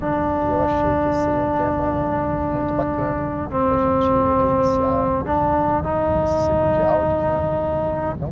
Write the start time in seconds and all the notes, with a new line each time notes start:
0.01 D4
3.50 C4
5.25 D4
5.83 D#4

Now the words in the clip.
E eu achei que esse seria um tema muito bacana para a gente reiniciar esse ciclo de áudios, né? Não